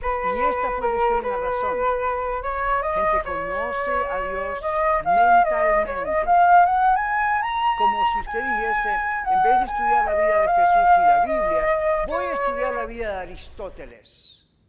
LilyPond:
\new Staff \with { instrumentName = "flute" } { \time 4/4 \tempo 4 = 149 b'2 ais'4 b'4~ | b'2 cis''4 dis''4 | cis''2.~ cis''8 dis''8~ | dis''8 f''4 dis''4 cis''8 dis''8 f''8~ |
f''8 fis''8. gis''4~ gis''16 ais''4.~ | ais''8 gis''2~ gis''8 fis''4 | gis''4 dis''4 f''2 | dis''2 cis''2 | }